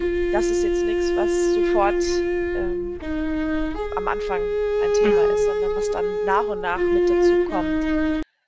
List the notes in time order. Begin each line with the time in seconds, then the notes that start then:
0.00 F4
3.01 D#4
3.74 G#4
6.75 F4
7.49 D#4